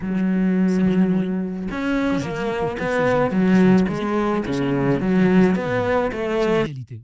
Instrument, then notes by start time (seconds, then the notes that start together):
cello
0.01 F#3
1.71 C#4
2.21 A#3
2.79 B3
3.30 F#3
3.88 G#3
4.45 C#3
5.00 F#3
5.55 B3
6.12 A3